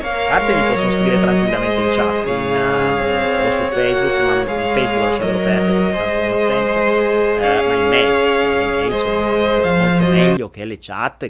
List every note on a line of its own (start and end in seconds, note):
0.00 0.38 A#3
0.00 1.50 A#4
0.00 1.48 C#5
0.00 0.77 F5
0.38 0.75 G#3
0.75 1.49 F#3
0.75 2.25 D#5
1.49 2.23 G#3
1.49 3.71 G#4
1.49 2.25 C5
2.24 2.98 C#3
2.24 5.92 C#5
2.24 3.71 F5
2.99 3.73 C4
3.71 4.46 A#3
3.71 4.45 F#4
3.71 4.45 F#5
4.46 5.20 G#3
4.46 5.20 G#4
4.46 5.21 F5
5.21 5.95 F#3
5.21 5.94 A#4
5.21 7.42 D#5
5.92 7.43 G#3
5.92 10.01 G#4
5.92 7.40 C5
7.42 8.91 C#4
7.42 8.90 C#5
7.42 8.89 F5
8.89 9.63 G#3
8.89 10.37 C5
8.89 9.63 D#5
9.63 10.37 F3
9.63 9.99 F5
9.99 10.37 F#4
9.99 10.36 D#5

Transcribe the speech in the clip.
parte mi possono scrivere tranquillamente in chat in, um, o su Facebook, ma Facebook lasciatelo perdere perché tanto non ha senso, uh, ma in mail, cioè le mail sono una cosa molto meglio che le chat,